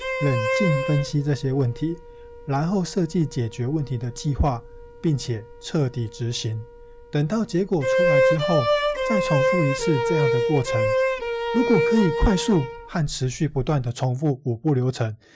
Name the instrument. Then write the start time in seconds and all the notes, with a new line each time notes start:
violin
0.00 C5
1.07 A#4
7.81 C5
8.39 D5
8.95 C5
9.79 A#4
10.65 C5
11.19 A#4